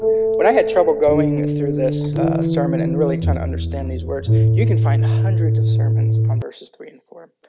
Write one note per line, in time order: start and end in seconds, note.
0.00 1.07 A3
1.07 2.14 D3
2.15 3.21 E3
3.21 4.27 E2
4.27 6.41 A2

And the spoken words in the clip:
when I had trouble going through this uh, sermon and really trying to understand these words, you can find hundreds of sermons on verses 3 and 4.